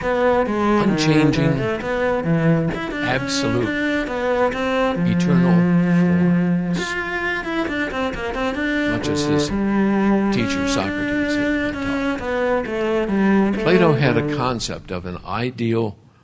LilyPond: \new Staff \with { instrumentName = "cello" } { \time 4/4 \tempo 4 = 133 b4 gis4 dis4 e8 a8 | b4 e4 e'8 d'8 cis'4 | d'4 b4 c'4 f4~ | f2. f'4~ |
f'8 e'8 d'8 c'8 ais8 c'8 d'4 | d4 g2 cis'4 | d'2 cis'4 b4 | a4 g4 a4 d4 | }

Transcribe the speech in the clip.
unchanging, absolute, eternal forms, much as his teacher, Socrates, had, had taught. Plato had a concept of an ideal